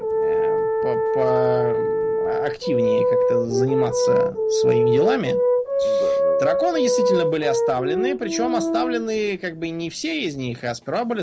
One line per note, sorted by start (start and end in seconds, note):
0.00 2.59 A4
2.61 3.47 B4
3.49 3.67 G4
3.67 3.89 A4
3.89 4.32 B4
4.34 5.21 A4
5.22 5.65 B4
5.65 6.71 C#5
6.71 7.36 B4
7.37 7.76 A#4
7.76 8.19 F#4
8.20 9.06 E4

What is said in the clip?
э, по, по активнее как-то заниматься своими делами. Да, да. Драконы действительно были оставлены, причем оставлены как бы не все из них, а сперва были